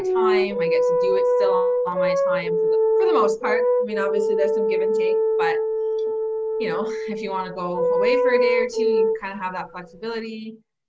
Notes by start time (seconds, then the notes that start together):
0.00 F#4
0.50 B4
1.92 C#5
2.42 A4
3.40 B4
3.89 A4
7.74 B4
8.72 A4